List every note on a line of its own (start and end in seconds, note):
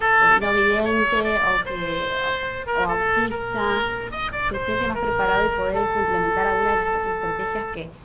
0.00 0.40 A4
0.40 0.81 D5
0.84 1.23 C#5
1.23 1.64 D5
1.65 2.66 C5
2.66 2.87 A#4
2.88 3.29 A4
3.30 4.11 A#4
4.11 4.31 D#5
4.32 4.52 D5
4.52 4.94 C5
4.94 5.73 A#4
5.73 7.77 A4